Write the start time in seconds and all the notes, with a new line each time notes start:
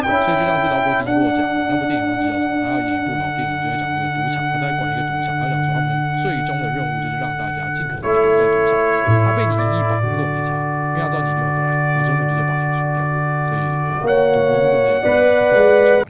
0.00 A4 G5
0.07 C#4 E4
1.05 D4 F#5
3.05 D3
8.02 A3 E4 C#5
9.06 A2
9.57 D5
10.02 D3 F#4
14.01 A#3 C#5 F#5
15.02 B3 B4 D5
15.53 G#3